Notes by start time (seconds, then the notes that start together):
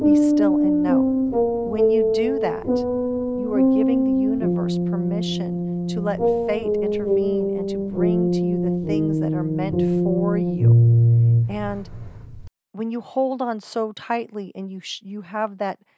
0.00 D4
0.87 C4
1.32 A#3
1.74 A3
2.66 B3
3.53 C4
4.40 F3
6.18 A#3
6.61 G#3
7.05 G3
7.96 F3
8.83 D#3
9.71 F3
10.59 A#2